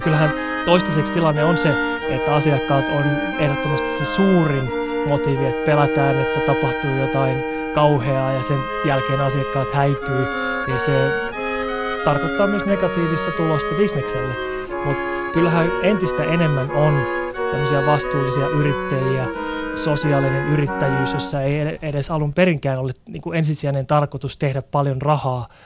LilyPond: <<
  \new Staff \with { instrumentName = "oboe" } { \time 4/4 \tempo 4 = 90 dis''2 f''4 g''4~ | g''2 f''2 | g''1 | dis''2. f''4 |
fis''4 gis''8 fis''8 f''4 dis''4~ | dis''2 cis''2 | dis''4 cis''4 fis''4 dis''4 | cis''4 b'2 ais'4 | }
  \new Staff \with { instrumentName = "oboe" } { \time 4/4 g'8 gis'8 ais'2.~ | ais'4 c''2 ais'4~ | ais'1 | c''2. cis''4~ |
cis''4 dis''4. cis''4.~ | cis''4 c''4 gis'4 ais'4 | b'4 gis'4 cis''4. b'8~ | b'8 ais'4. gis'4 fis'4 | }
  \new Staff \with { instrumentName = "clarinet" } { \time 4/4 dis'2 d'4 dis'4~ | dis'2. d'4 | dis'1~ | dis'4 gis'2. |
ais'4 gis'2 ais'4 | gis'4. fis'8 f'4 fis'4~ | fis'4 f'4 fis'2~ | fis'8. e'16 dis'4 f'4 cis'4 | }
  \new Staff \with { instrumentName = "bassoon" } { \time 4/4 c'4 g4 ais4 dis4 | dis'8 d'8 c'8 ais8 gis4 ais4 | dis1 | gis2. cis'8 c'8 |
ais4 c'4 cis'4 fis4 | gis4 gis,4 cis4 ais,4 | b,4 b4 ais4 b4 | fis4 gis4 cis4 fis4 | }
>>